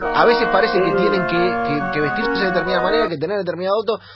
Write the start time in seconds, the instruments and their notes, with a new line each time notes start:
0.00 bassoon D#3, clarinet A#3, oboe F#4, flute A#4
0.43 flute C5
0.87 bassoon F3, oboe F4
1.13 clarinet A3
1.31 bassoon A#2, clarinet A#3, flute C#5
1.78 bassoon F#3, oboe F#4
1.96 bassoon G#3, clarinet B3
2.19 bassoon A#3, clarinet C#4
2.40 bassoon F#3, clarinet A#3
2.63 bassoon B3, clarinet B3, flute D#5
2.85 bassoon A#3, clarinet D#4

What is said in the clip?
A veces parece que tienen que, que, vestirse de determinada manera, que tener determinado auto,